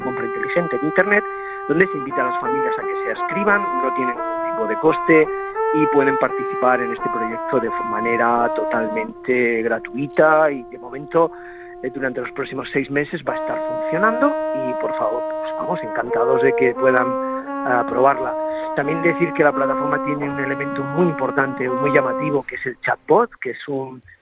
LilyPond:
\new Staff \with { instrumentName = "trombone" } { \time 4/4 \tempo 4 = 86 g'2. f'8 a'8 | g'8 f'16 e'16 f'4 e'4 f'8 g'8 | a'4 g'4 f'8 e'8 f'4 | dis'4 f'2.~ |
f'2. dis'4~ | dis'2. ais4 | c'4 cis'4 dis'4 cis'4 | c'4 cis'2 c'4 | }